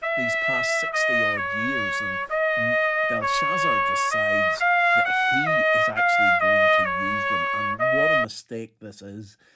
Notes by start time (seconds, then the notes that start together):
0.02 E5
0.93 D#5
1.36 C#5
2.29 D#5
3.21 C#5
4.11 D#5
4.59 F5
5.05 F#5
5.45 D#5
5.96 F5
6.40 D#5
6.85 C#5
7.79 D#5